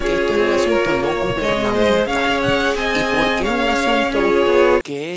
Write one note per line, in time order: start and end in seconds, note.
0.00 0.33 C#4
0.00 1.36 F4
0.00 0.68 G#4
0.00 1.35 C#5
0.36 0.67 C4
0.67 1.36 A#3
0.67 1.03 A#4
1.03 1.72 C#5
1.40 2.06 G#3
1.40 4.16 G#4
1.40 2.06 D#5
1.74 2.07 C5
2.06 2.74 C#4
2.06 2.76 C#5
2.06 2.41 F5
2.41 2.75 F#5
2.74 3.43 C4
2.74 3.42 D#5
2.74 3.44 G#5
3.42 4.46 C#4
3.42 4.11 C#5
3.42 4.12 F5
4.12 4.81 F4
4.12 4.81 G#4
4.12 4.81 C#5
4.46 4.80 B3